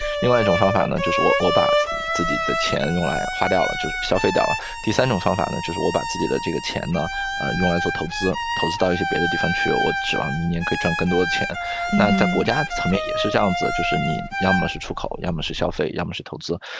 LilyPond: \new Staff \with { instrumentName = "violin" } { \time 4/4 \tempo 4 = 130 d''2 cis''4 d''4 | e''2 fis''2~ | fis''4 a''4 ais''2~ | ais''2. g''4~ |
g''4. gis''8 ais''4 g''4~ | g''2. gis''4 | g''4 f''2 g''8 f''8 | dis''4 f''2 g''4 | }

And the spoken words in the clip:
另外一种方法呢，就是我我把自己的钱用来花掉了，就是消费掉了。第三种方法呢，就是我把自己的这个钱呢，呃，用来做投资，投资到一些别的地方去，我指望明年可以赚更多的钱。那在国家层面也是这样子，就是你要么是出口，要么是消费，要么是投资。